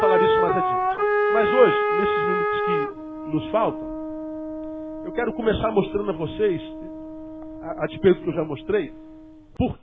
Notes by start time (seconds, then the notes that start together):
0.00 A4
0.48 F#4
0.98 G#4
2.89 D#4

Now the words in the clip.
falar isso mais adiante. Mas hoje, nesses minutos que nos faltam, eu quero começar mostrando a vocês, a, a despeito que eu já mostrei, por